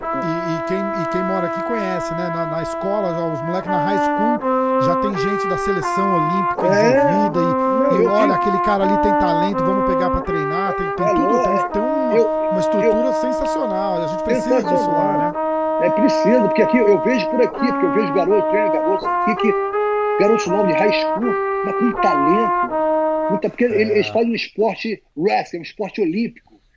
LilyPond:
\new Staff \with { instrumentName = "trombone" } { \time 4/4 \tempo 4 = 82 e'1~ | e'4 d'4 c'4 g'4 | f'4 dis'8 d'8 c'4 f'4 | d'4 c'4 g'4 f'4 |
dis'1 | d'4 dis'2. | cis'4 dis'4 f'8 g'8 gis'4 | dis'4 g'4 f'4 dis'4 | }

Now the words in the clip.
E, e, quem, e quem mora aqui conhece, né? Na, na escola, os moleques na high school já tem gente da seleção olímpica é, envolvida e, não, e olha, tenho... aquele cara ali tem talento, vamos pegar para treinar, tem, tem é, tudo, tem, tem uma, eu, uma estrutura eu, sensacional e a gente precisa disso lá, né? É, precisa, porque aqui eu vejo por aqui, porque eu vejo garotos, treino garotos aqui, que garotos novos de high school, mas com talento, porque é. eles fazem um esporte wrestling, um esporte olímpico.